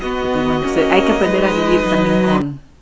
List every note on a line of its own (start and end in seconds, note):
0.00 0.61 B3
0.00 1.20 F#4
0.00 2.40 D#5
0.61 1.23 A#3
0.61 1.22 C#4
1.20 1.83 G#3
1.20 2.42 D#4
1.20 2.40 B4
1.84 2.42 F#3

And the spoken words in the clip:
y pues bueno, se- hay que aprender a vivir también con,